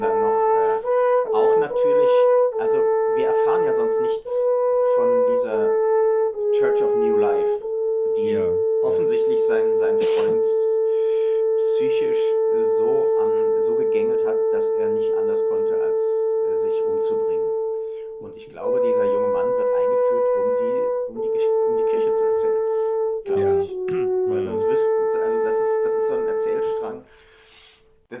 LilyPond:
\new Staff \with { instrumentName = "horn" } { \time 4/4 \tempo 4 = 71 a'4 b'8 a'8 b'4 a'4~ | a'4 b'4. a'4 gis'8~ | gis'4 a'2.~ | a'1~ |
a'1~ | a'2 b'2~ | b'4 a'2~ a'8 g'8 | fis'4 a'2. | }